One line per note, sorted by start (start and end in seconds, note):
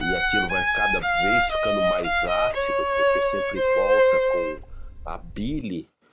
0.00 0.48 F#5
0.48 1.00 G#5
1.02 1.49 F5
1.49 2.01 D#5
2.03 2.27 F5
2.27 2.52 D#5
2.54 3.55 C#5
3.55 4.58 C5